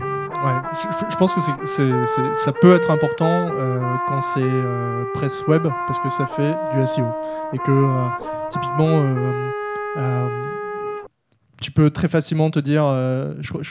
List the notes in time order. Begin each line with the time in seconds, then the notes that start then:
0.00 G4
0.32 F4
0.63 E4
1.26 F4
1.58 G4
1.90 A4
2.54 A#4
3.20 A4
3.48 G4
3.80 F4
4.40 G4
5.68 F4
6.30 D#4
7.57 F4
8.23 D#4
8.52 F4
8.85 G4
9.15 G#4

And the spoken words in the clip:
ouais, je, pense que ça peut être important euh, quand c'est presse web parce que ça fait du SEO et que typiquement tu peux très facilement te dire, euh,